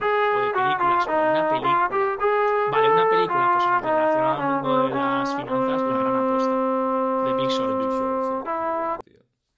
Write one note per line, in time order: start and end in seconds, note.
0.00 0.54 G#4
0.54 0.79 F#4
0.79 1.06 F4
1.07 1.62 D#4
1.63 1.90 F4
1.91 2.18 G4
2.20 2.73 G#4
2.73 3.28 A4
3.28 3.83 F4
3.83 4.37 D#4
4.37 4.63 C#4
4.63 4.90 C4
4.92 5.46 C#4
5.47 8.45 C4
8.45 8.99 E4